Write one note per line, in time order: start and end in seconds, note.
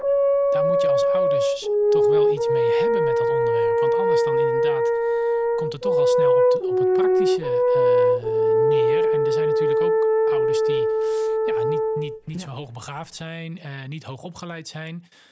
0.00 1.60 C#5
1.62 2.36 G#4
2.36 5.76 A#4
5.81 6.60 B4
6.60 7.40 F#4
7.41 8.21 B4
8.23 12.23 A4